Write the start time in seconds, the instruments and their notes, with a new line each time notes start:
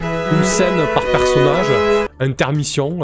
0.00 cello E3, viola G#4, violin B4 E5
0.25 cello F#3
0.53 cello G#3
0.79 cello A3
1.04 cello B3, viola F#4, violin D#5
1.53 viola G#4, violin E5
1.59 cello G#3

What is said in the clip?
une scène par personnage, intermission.